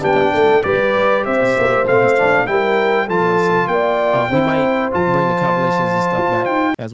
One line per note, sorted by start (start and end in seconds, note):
0.00 0.32 B3
0.00 0.62 D4
0.00 0.31 G4
0.00 0.63 G5
0.33 0.64 A3
0.33 0.64 A4
0.63 1.25 G3
0.63 1.85 G4
0.63 1.25 B4
0.63 1.24 D5
1.24 1.56 C4
1.24 2.48 C5
1.24 1.86 E5
1.58 1.87 A#3
1.87 2.48 A3
1.87 2.17 C4
1.87 2.46 F5
2.17 2.46 D4
2.46 3.08 G3
2.46 3.07 E4
2.46 3.05 A#4
2.46 3.08 G5
3.05 3.67 F3
3.05 4.30 F4
3.05 3.67 A4
3.05 3.67 A5
3.67 4.28 A#3
3.67 4.29 D5
3.67 4.90 G5
4.29 4.90 C4
4.29 4.91 E4
4.29 6.74 C5
4.91 6.16 F3
4.91 6.74 F4
4.91 6.45 A5
6.17 6.47 F4
6.45 6.74 D#4
6.45 6.74 G5